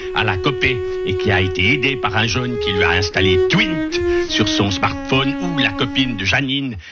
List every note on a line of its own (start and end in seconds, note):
0.00 2.31 F#4
2.33 3.11 G#4
3.14 3.51 F#4
3.51 3.90 D#4
3.91 4.28 F4
4.28 4.67 D#4
4.67 6.23 C#4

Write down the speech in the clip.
à la copée et qui a été aidée par un jeune qui lui a installé Twint sur son smartphone ou la copine de Janine